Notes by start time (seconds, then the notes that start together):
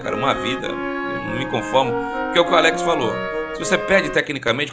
0.00 C4 G#4 D#5 G#5
0.31 F#4
0.61 C#4 F4 C#5
1.24 F3 D#4
1.49 G#3 C5
1.78 A#3 C#4 A#4 F#5
2.10 C4 D#4
2.38 C#4 F4 G#4 F5
2.70 F3 C#5
2.99 F#3 A#4 D#5
3.30 D#3
3.59 G#3 G#4 C5
3.91 F#4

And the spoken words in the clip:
cara? Uma vida. Eu não me conformo. Porque é o que o Alex falou. Se você perde tecnicamente,